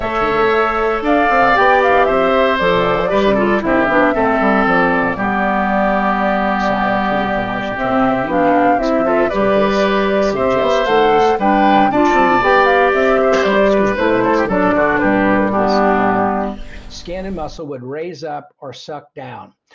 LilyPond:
<<
  \new Staff \with { instrumentName = "flute" } { \time 4/4 \tempo 4 = 116 e''2 f''4 g''8 f''8 | e''4 d''2 e''4~ | e''4 d''2.~ | d''2. e''4 |
f''4 e''4 d''2 | e''4 fis''4 g''4 a''4 | g''8 f''8 e''4 d''4 c''4 | d''4 b'4 g'2 | }
  \new Staff \with { instrumentName = "oboe" } { \time 4/4 cis''2 d''2 | c''2 b'8 a'8 g'4 | a'2 g'2~ | g'1~ |
g'4. a'8 b'2 | c''2 b'4 d''4~ | d''4. c''4 b'4 a'16 g'16 | a'8 fis'8 g'4 d'2 | }
  \new Staff \with { instrumentName = "clarinet" } { \time 4/4 a'2. g'4~ | g'4 a'4 g'8 f'8 e'8 d'8 | c'2 b2~ | b2. c'4 |
d'4 e'8 f'8 g'2~ | g'4 a'4 d'4 f'4 | g'2. e'4 | d'2 b2 | }
  \new Staff \with { instrumentName = "bassoon" } { \time 4/4 a2 d'8 c'8 b4 | c'4 f4 g4 c'8 b8 | a8 g8 f4 g2~ | g2. c'4 |
b4 c'4 g2 | c'8 b8 a4 g4 d'8 c'8 | b4 c'4 g4 a4 | fis8 d8 g2. | }
>>